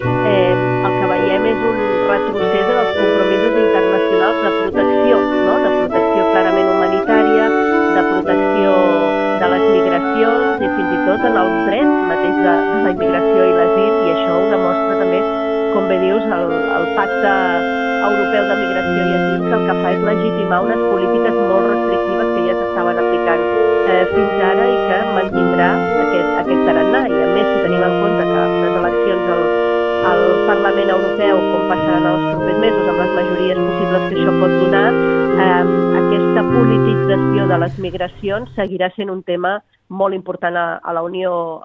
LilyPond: <<
  \new Staff \with { instrumentName = "clarinet" } { \time 4/4 \tempo 4 = 51 b'2 d''4 cis''4 | d''4 e''4 fis''4 e''4~ | e''8 fis''8 g''4 fis''4 e''4~ | e''2 f''2~ |
f''8 dis''8 d''2.~ | d''8 dis''4 f''4 dis''8 d''8 dis''8~ | dis''8 d''2 dis''4 c''8~ | c''8 cis''8 c''8 ais'8 gis'4 g'4 | }
  \new Staff \with { instrumentName = "clarinet" } { \time 4/4 fis'4. gis'8 a'8 b'4 a'8 | g'8 fis'8 e'4 a'4 b'4 | a'4 d'8 e'8 fis'8 g'8 a'4~ | a'2 ais'8 c''4.~ |
c''8 a'4 f'2 ais'8~ | ais'4. a'4 g'8 ais'4 | a'8 ais'2. gis'8~ | gis'4 g'4. f'4 e'8 | }
  \new Staff \with { instrumentName = "saxophone" } { \time 4/4 d'2 fis'8 e'4. | d'4 a'8 g'8 fis'8 e'8 d'4 | cis'4 b8 a8 d'4 cis'4~ | cis'2~ cis'8 c'4.~ |
c'4. ais2 f'8~ | f'8 g'4 c'8 d'8 dis'8 g'8 f'8~ | f'2~ f'8 dis'4.~ | dis'8 f'8 c'2. | }
  \new Staff \with { instrumentName = "tuba" } { \time 4/4 b,4 b4 fis8 gis8 a4 | b4 cis'4 d'4 g4 | a4 b8 cis'8 d'4 a4~ | a1 |
f4. ais2~ ais8 | a8 g4 f8 ais8 c'4 f8~ | f8 ais4 gis4 g8 dis8 gis8 | fis8 f8 e4 f4 c4 | }
>>